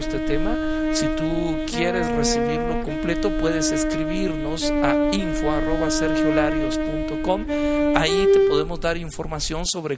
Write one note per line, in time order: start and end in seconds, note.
0.00 1.71 D#4
1.71 2.86 A#3
2.88 4.60 D#4
4.60 5.18 D4
5.18 7.47 D#4
7.47 8.04 D4
8.06 8.64 G4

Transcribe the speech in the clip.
este tema. Si tú quieres recibirlo completo, puedes escribirnos a info.sergiolarios.com. Ahí te podemos dar información sobre